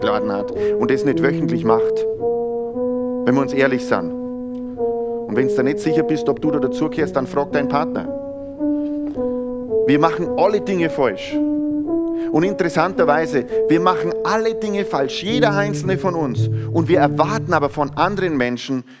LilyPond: \new Staff \with { instrumentName = "tuba" } { \time 4/4 \tempo 4 = 110 b4 gis4 e4 a4 | ais4 b2.~ | b8. ais4 gis4 ais4 b16~ | b8. fis4 b4 cis'4 d'16~ |
d'8. b4 a4 b4 cis'16~ | cis'8. d'4 e'4 cis'4 b16~ | b8. a2.~ a16 | d4 cis4 a,4 d4 | }